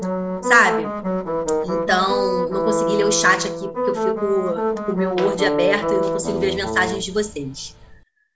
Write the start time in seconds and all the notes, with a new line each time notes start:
0.00 F#3
0.41 B3
0.62 A3
0.82 G#3
1.03 F#3
1.24 E3
1.44 D#3
1.67 E3
1.86 G#3
2.06 B3
2.50 E3
3.73 B3
3.94 A3
4.15 G#3
4.55 A3
4.74 G#3
4.96 F#3
5.15 E3
5.37 D3
5.79 E3
6.21 E2
6.61 A2